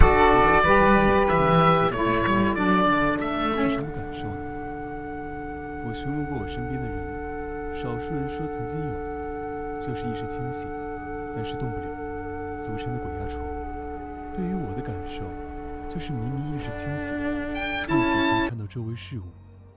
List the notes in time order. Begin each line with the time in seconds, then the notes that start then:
0.00 D4 F#4 A4 D5
0.63 G3 G4 B4
1.28 E3 E5
1.91 A3 E4 A4 C#5
2.24 G3
2.54 F#3 D4 D5
2.86 D3
3.20 A3 E5
3.54 C#4
3.81 D3 D4 F#5
16.62 D4
17.54 G5
17.86 C#4 E4 A5